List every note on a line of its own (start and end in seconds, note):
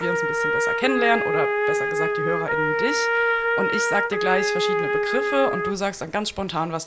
0.00 0.82 A#4
0.83 2.46 G#4
2.46 4.11 A#4
4.11 5.75 G#4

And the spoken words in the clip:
wir uns ein bisschen besser kennenlernen oder besser gesagt die HörerInnen dich. Und ich sag dir gleich verschiedene Begriffe und du sagst dann ganz spontan, was